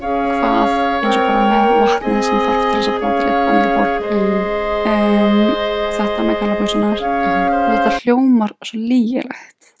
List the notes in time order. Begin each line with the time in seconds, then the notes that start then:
0.00 C#4 G#4 C#5 F5
1.01 C4 A#4 G5
1.48 A#3
1.98 C4 G#4 D#5 G#5
3.00 C#4 C#5 F5
3.98 G#3 C5 D#5
6.98 C#4 C#5 F5
7.51 C5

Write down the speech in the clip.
hvað eins og bara með vatnið sem þarf til þess að búa til eitt bómluból -hmm. um, og þetta með galabúsunar, Mm þetta hljómar svo lígilegt.